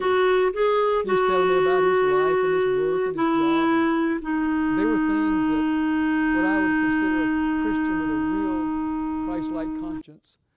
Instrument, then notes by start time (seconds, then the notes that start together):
clarinet
0.00 F#4
0.53 G#4
1.05 F#4
3.14 E4
4.21 D#4